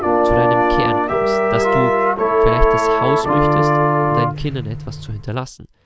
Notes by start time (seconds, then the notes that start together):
0.00 A#3 D4 F4 D5
1.08 G3 G4 A#4 E5
1.63 F4
2.17 A3 E4 A4 C#5
3.24 D3 F4 D5